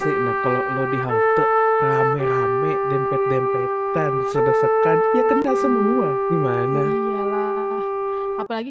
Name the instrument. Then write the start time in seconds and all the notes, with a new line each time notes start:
trombone
0.00 G4
1.08 A4
2.18 G4
4.34 A4
5.46 G4